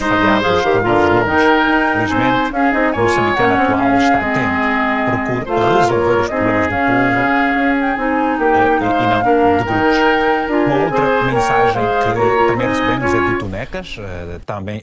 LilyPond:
<<
  \new Staff \with { instrumentName = "flute" } { \time 4/4 \tempo 4 = 143 dis''4 f''2 g''4~ | g''4 gis''4 f''8 dis''8 gis''4 | fis''4 f''4 dis''2~ | dis''4 f''4 cis''4 dis''4 |
f''2~ f''8 g''8 gis''4 | g''4 f''2 g''4~ | g''4 gis''2 g''4 | f''4 ais''4 gis''2 | }
  \new Staff \with { instrumentName = "oboe" } { \time 4/4 c''2 ais'2~ | ais'4 c''4 gis'4 cis''4~ | cis''4 gis'2.~ | gis'4 c''4 ais'4 gis'4~ |
gis'1 | g'4 c''4 ais'2~ | ais'2 c''4 cis''4 | c''4 cis''4 dis''4 cis''4 | }
  \new Staff \with { instrumentName = "clarinet" } { \time 4/4 dis'4 gis'8 g'8 f'4 dis'4~ | dis'2 cis'8 dis'8 f'4 | cis'2 c'2~ | c'4 f'2 dis'4 |
cis'2. dis'4~ | dis'2 d'4 dis'4~ | dis'4 f'8 g'8 gis'4 ais'4 | gis'4 fis'8 f'8 dis'4 f'4 | }
  \new Staff \with { instrumentName = "bassoon" } { \time 4/4 gis8 g8 f8 dis8 d4 dis4 | dis'4 c'4 cis'8 c'8 ais8 gis8 | ais8 c'8 cis'4 gis2~ | gis4 a4 ais4 c'4 |
cis'4 cis4 cis'4 c'4 | ais4 gis4 ais4 dis4~ | dis4 d'4 c'4 ais4 | gis4 ais4 c'4 cis'4 | }
>>